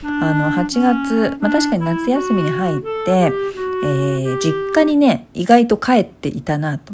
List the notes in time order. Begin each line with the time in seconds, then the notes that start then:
0.02 D4
0.70 C#4
1.39 D4
1.77 E4
2.11 F#4
2.81 A4
3.18 G4
3.53 F#4
4.21 G4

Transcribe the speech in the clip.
あの、8月、まあ、確かに夏休みに入って、えー、実家にね、意外と帰っていたなと。